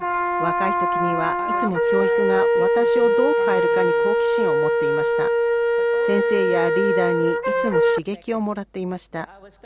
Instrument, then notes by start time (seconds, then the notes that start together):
trombone
0.00 F4
1.74 A#4
7.43 C5
7.72 A#4